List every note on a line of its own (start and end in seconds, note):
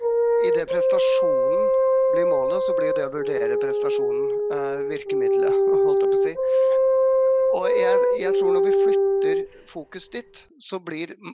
0.00 0.63 A#4
0.67 3.16 C5
3.16 5.05 G#4
5.05 6.31 G4
6.34 7.61 C5
7.61 8.21 B4
8.21 9.47 G4